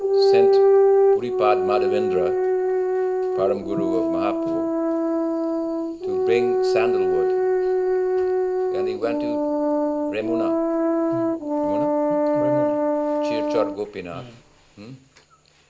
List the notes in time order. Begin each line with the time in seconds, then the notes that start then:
0.00 G4
1.19 F#4
3.61 E4
6.01 F#4
9.01 D4
10.19 E4
11.40 D4